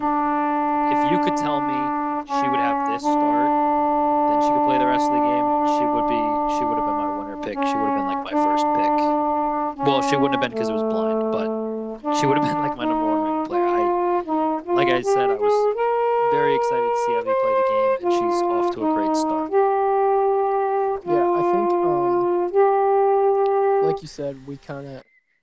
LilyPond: \new Staff \with { instrumentName = "saxophone" } { \time 4/4 \tempo 4 = 80 d'2. cis'4 | d'1~ | d'2 cis'4 d'4~ | d'4 cis'4 a2 |
d'4 dis'4 f'4 dis'8 f'8 | g'8 gis'8 ais'2 c''4 | f'4 dis'4 g'2 | f'2 g'2 | }